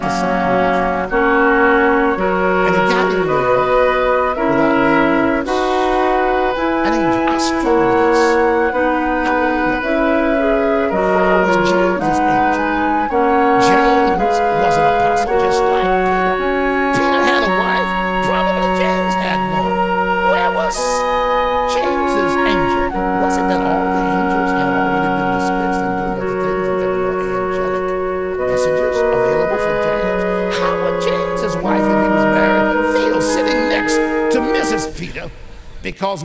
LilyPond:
<<
  \new Staff \with { instrumentName = "flute" } { \time 4/4 \tempo 4 = 55 fis'4 cis''2 dis''4 | e''4 fis''4 gis''4 fis''4~ | fis''4 e''4 dis''8 cis''8 fis''8 gis''8 | fis''4 f''4 fis''4 gis''4 |
ais''2. gis''4~ | gis''8 ais''8 fis''2. | cis''2 dis''2 | cis''4 dis''4 b'4 ais'4 | }
  \new Staff \with { instrumentName = "oboe" } { \time 4/4 cis'4 fis'4 ais'4 b'4 | ais'4 b'2 cis''4 | b'2 ais'4 b'4 | cis''4 b'4 cis''2~ |
cis''2 ais'4 dis''4 | cis''4 ais'2.~ | ais'2 b'2~ | b'4 ais'4. gis'4 g'8 | }
  \new Staff \with { instrumentName = "clarinet" } { \time 4/4 ais4 cis'4 fis'2 | e'4 fis'4 e'2 | dis'4 e'8 gis'8 fis'8 f'8 dis'4 | cis'4 gis'4 fis'4. f'8 |
fis'1 | f'4 cis'2. | fis'2. gis'4~ | gis'4 dis'2. | }
  \new Staff \with { instrumentName = "bassoon" } { \time 4/4 fis4 ais4 fis4 b4 | cis'4 dis'4 e'4 ais4 | b4 cis'4 fis4 gis4 | ais4 gis4 ais8 fis8 cis'4 |
fis2. b4 | cis'4 fis2.~ | fis2 b8 ais8 gis8 fis8 | f4 g4 gis4 dis4 | }
>>